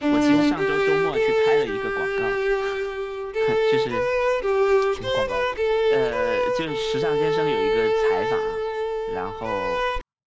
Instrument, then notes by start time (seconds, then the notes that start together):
violin
0.01 D4
0.57 G4
1.13 A4
1.66 G4
3.33 A4
3.90 B4
4.41 G4
5.03 C5
5.28 B4
5.56 A4
6.11 B4
6.66 A4
9.44 B4